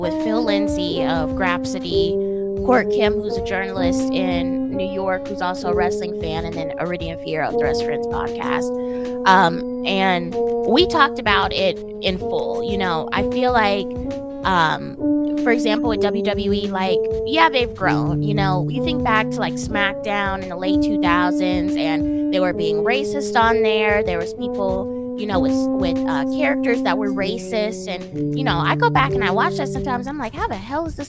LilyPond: \new Staff \with { instrumentName = "tuba" } { \time 4/4 \tempo 4 = 64 dis'8 d'8 c'4 g4 gis8 ais8 | c'4 cis'4 gis4 cis'4 | ais4 b2 ais4 | gis4 ais4 b4 cis'4 |
d'4 g4 a4 d4 | b4 cis'4 d'2 | gis4 a4 b4 c'4~ | c'4 fis4 d4 g4 | }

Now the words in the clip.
with Phil Lindsay of Grapsody, Court Kim, who's a journalist in New York, who's also a wrestling fan, and then Iridian the Rest Friends podcast. Um, and we talked about it in full. You know, I feel like um, for example, with WWE, like, yeah, they've grown. You know, you think back to like SmackDown in the late 2000s, and they were being racist on there. There was people, you know, with with uh, characters that were racist, and you know, I go back and I watch that sometimes. I'm like, how the hell is this